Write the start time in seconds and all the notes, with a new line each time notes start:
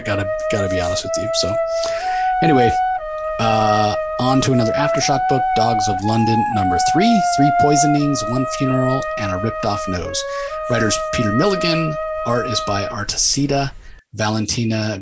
0.00 D#5
1.01 E5
1.99 F#5
2.98 D#5
4.50 E5
5.00 F#5
6.01 G#5
6.52 F#5
6.98 F5
7.98 D#5
10.02 C#5
10.47 D#5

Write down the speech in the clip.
gotta gotta be honest with you. So anyway, uh, on to another aftershock book, Dogs of London, number three, three poisonings, one funeral, and a ripped off nose. Writers Peter Milligan, Art is by Artesita. Valentina